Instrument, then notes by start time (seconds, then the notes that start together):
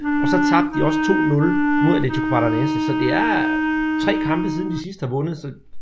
clarinet
0.00 D4
0.69 D#4
1.36 D4
2.06 D#4